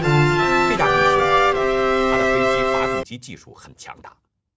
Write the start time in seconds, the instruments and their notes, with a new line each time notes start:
0.00 double bass D3, clarinet F4, viola F5, violin A5
0.38 double bass C4, viola E5
0.78 double bass B3, clarinet G4, viola D5, violin G5
1.18 violin F5
1.52 double bass C4, viola C5, violin E5